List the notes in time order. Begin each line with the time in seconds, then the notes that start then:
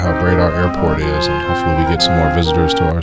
0.00 C4 D#4 G4 D#5
0.24 A#3 D4
0.47 G#3 C4 C5
0.74 G3 A#4
0.99 F3 F4 C5 G#5
1.44 C4 G5
1.71 E4
1.84 A#4
1.94 F3 C4 G#4 F5
2.42 A#3 C#4 A#4 G5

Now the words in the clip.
how great our airport is, and hopefully we get some more visitors to our